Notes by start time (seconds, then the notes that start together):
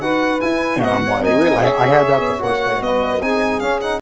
0.00 D#4 F#4 B4 F#5
0.40 E4 G#5
0.79 B3 F#4 D#5 F#5
1.03 C#5
1.19 C4 D#4 D#5 G#5
1.60 C#4 G#4 C#5 E5
2.19 B3
2.38 A#3 F#4 F#5
2.80 B3 B4 D#5
3.20 C4 D#4 G#4 G#5
3.59 C#4 F5
3.81 D#4 F#5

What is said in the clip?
And i'm like Really? I, I had that the first day and i'm like and